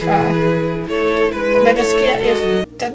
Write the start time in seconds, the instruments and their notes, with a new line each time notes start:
0.00 cello E3, viola E4, violin G#4 B4
0.87 cello A3, violin A4 C#5
1.31 cello G#3, violin B4
1.75 cello A3, violin A4 C#5
2.19 cello G#3, viola F#4, violin D#5
2.43 cello F#3